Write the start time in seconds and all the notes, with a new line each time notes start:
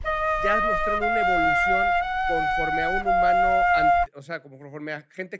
0.04 D#5
1.00 F5
2.01 F#5
3.05 F5